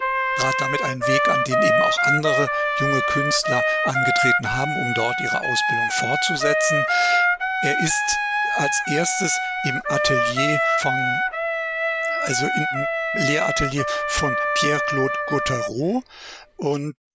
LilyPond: \new Staff \with { instrumentName = "trumpet" } { \time 4/4 \tempo 4 = 122 c''2 d''4 dis''4 | f''8 dis''8 d''2 dis''4 | f''4 fis''2 gis''4 | fis''4 dis''4 f''4 fis''4 |
gis''2 fis''2 | d''4 e''4 fis''4 e''4~ | e''4 fis''4 e''2 | d''1 | }